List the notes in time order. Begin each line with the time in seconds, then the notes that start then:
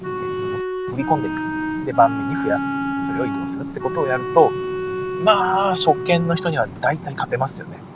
0.00 F#4
0.95 D#4
1.88 C#4
3.76 F#4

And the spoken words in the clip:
自分の振り込んでいく。で盤面に増やす。それを移動するってことをやるとまあ初見の人には大体勝てますよね。